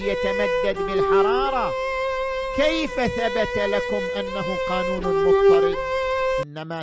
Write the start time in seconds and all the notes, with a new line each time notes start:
0.00 B4
0.75 G4
1.44 C5
2.86 B4
4.27 C5
5.02 G4
5.73 C5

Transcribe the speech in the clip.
يتمدد بالحرارة. كيف ثبت لكم أنه قانون مضطرد؟ إنما